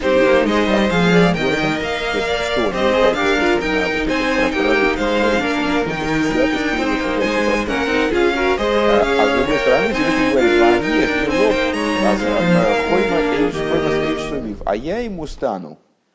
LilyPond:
<<
  \new Staff \with { instrumentName = "violin" } { \time 4/4 \tempo 4 = 133 c''4 dis''4 f''4 g''4 | f''2 dis''4 f''4 | g''4 gis''4 g''4 f''4~ | f''4 g''2. |
gis''4 fis''4 f''4 dis''4 | f''4 g''4 gis''4 f''4 | g''4 gis''8 g''8 ais''4 f''4~ | f''2 dis''2 | }
  \new Staff \with { instrumentName = "violin" } { \time 4/4 g'4 c''4. d''8 dis''4~ | dis''4 d''4 c''4 ais'4~ | ais'4 c''4 g'4 c''4 | ais'2. c''4~ |
c''4 ais'4 gis'8 ais'8 c''4 | cis''2 c''4 ais'4~ | ais'4 c''4 cis''4 c''4 | ais'4. gis'8 g'2 | }
  \new Staff \with { instrumentName = "viola" } { \time 4/4 dis'2 gis'4 ais'4~ | ais'2 g'8 gis'8 g'8 f'8 | dis'1 | d'4 dis'2.~ |
dis'4 cis'8 dis'8 f'8 fis'8 gis'4~ | gis'4 ais'4 dis'4 f'4 | dis'1~ | dis'4 d'4 ais2 | }
  \new Staff \with { instrumentName = "cello" } { \time 4/4 c'8 ais8 gis8 g8 f4 dis4 | ais2 c'4 d'4 | dis'4 c'4 ais4 gis4 | ais4 dis4 dis'8 d'8 c'8 ais8 |
gis4 ais8 c'8 cis'4 gis4 | cis'4 ais4 c'4 d'4 | dis'8 d'8 c'8 ais8 gis8 g8 gis8 f8 | ais8 gis8 ais4 dis2 | }
>>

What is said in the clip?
сидеть, быть открытым городом, то есть, что намекает, естественно, на вот этот прорыв да, из, из области святости в окружающее пространство. Как бы. А, а с другой стороны, Всевышний говорит, «Вааньех елох хойма эйш, хоймас эйш совив, а я ему стану,